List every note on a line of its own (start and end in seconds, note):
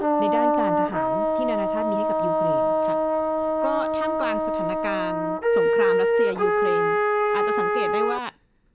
0.00 0.91 D4
0.92 5.42 D#4
5.42 6.33 A#4
6.38 8.19 G#4